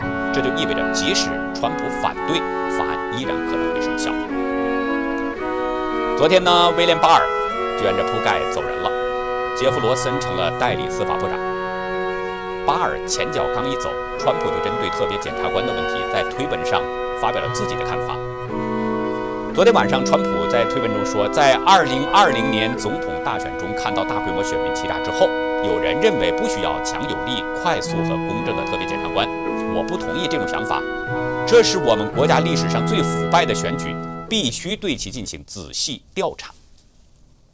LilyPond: <<
  \new Staff \with { instrumentName = "oboe" } { \time 4/4 \tempo 4 = 56 fis'4. gis'8 a'4 b'4 | cis''4 dis''4 e''2 | dis''2 cis''2~ | cis''16 dis''4 e''4 fis''4 dis''8.~ |
dis''4~ dis''16 b'4 e''4.~ e''16~ | e''16 fis''8 g''8 fis''2~ fis''8.~ | fis''2 gis''2 | fis''2 e''2 | }
  \new Staff \with { instrumentName = "violin" } { \time 4/4 cis'2 fis'4 e'8 dis'8 | cis'4 fis'4 b'4 cis''4 | b'2 ais'2~ | ais'16 b'2 cis''4 b'8.~ |
b'4~ b'16 fis'4 b'4. g'16~ | g'16 c''4 b'2~ b'8.~ | b'1~ | b'8 fis'8 b'8 a'8 gis'2 | }
  \new Staff \with { instrumentName = "saxophone" } { \time 4/4 a4. b8 cis'4 b4 | fis'8 e'8 dis'4 gis'4 fis'4~ | fis'1~ | fis'4~ fis'16 gis'4 fis'4.~ fis'16~ |
fis'4~ fis'16 dis'4 e'4.~ e'16~ | e'2~ e'16 dis'4.~ dis'16~ | dis'2 e'2~ | e'4 dis'4 b2 | }
  \new Staff \with { instrumentName = "double bass" } { \time 4/4 fis2. gis4 | ais4 b8 ais8 gis4 ais4 | b4 b,4 fis2~ | fis16 b4 ais8 gis8 ais4 b8.~ |
b16 b,4 a4 g4 c'8.~ | c'16 b8 a8 b2~ b8.~ | b2 e8 fis8 gis8 a8 | b4 b,4 e2 | }
>>